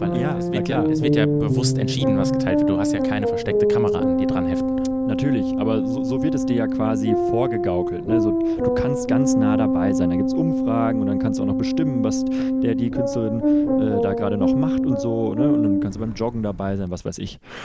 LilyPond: \new Staff \with { instrumentName = "tuba" } { \time 4/4 \tempo 4 = 121 f4. dis8 d4 c4 | c'4 d'4 c'8 ais8 gis4 | c'1~ | c'2~ c'16 f'4.~ f'16~ |
f'16 e'4 b4 c'4.~ c'16~ | c'1~ | c'2 cis'4 d'8 c'8 | ais4 c'4 cis'4 d'4 | }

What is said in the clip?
Weil ja, es, wird ja, es wird ja bewusst entschieden, was geteilt wird. Du hast ja keine versteckte Kamera an dir dran heften. Natürlich, aber so, so, wird es dir ja quasi vorgegaukelt. Ne? So, du kannst ganz nah dabei sein. Da gibt es Umfragen und dann kannst du auch noch bestimmen, was der, die Künstlerin äh, da gerade noch macht und so. Ne? Und dann kannst du beim Joggen dabei sein, was weiß ich.